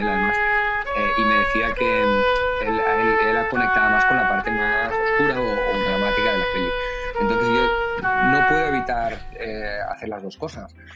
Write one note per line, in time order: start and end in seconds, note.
0.00 0.85 G#4
0.85 1.74 C#5
1.76 2.65 B4
2.65 3.54 A4
3.54 4.43 F#4
4.43 4.88 G#4
4.90 5.34 A4
5.34 7.14 B4
7.14 8.02 A#4
8.02 8.91 F#4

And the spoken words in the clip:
él además. Eh, y me decía que él, él, él ha conectado más con la parte más oscura o, dramática de la peli. Entonces yo no puedo evitar eh, hacer las dos cosas,